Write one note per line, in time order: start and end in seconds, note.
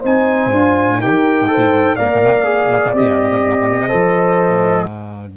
0.00 0.51 C4
0.00 0.51 D#4
0.00 0.97 C5
0.00 1.01 G#5
0.51 0.97 D4
0.51 1.00 F4
0.97 1.94 D#4
0.97 1.47 G4
0.97 1.48 A#4
0.97 1.96 G5
1.47 1.95 A4
1.47 1.96 C5
1.96 2.93 A#3
1.96 2.44 A#4
1.96 3.87 D5
1.96 2.92 F5
2.44 2.92 G#4
2.92 3.89 C4
2.92 3.88 G4
2.92 4.87 D#5
3.87 4.87 F3
3.87 4.85 A4
3.87 4.84 C5